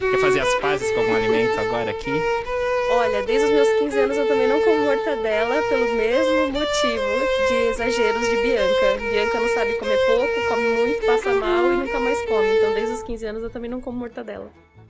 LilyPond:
\new Staff \with { instrumentName = "violin" } { \time 4/4 \tempo 4 = 147 fis'4 b'8 g'8 a'2~ | a'4 ais'4 b'2 | a'4. gis'8 a'2~ | a'4 ais'2 c''4 |
d''4 c''2 ais'4~ | ais'4 c''4 ais'2 | c''4 ais'2 a'8 g'8 | f'4 ais'4 a'2 | }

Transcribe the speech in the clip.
quer fazer as pazes com algum alimento agora aqui? Olha, desde os meus 15 anos eu também não como mortadela pelo mesmo motivo de exageros de Bianca. Bianca não sabe comer pouco, come muito, passa mal e nunca mais come. Então, desde os 15 anos eu também não como mortadela.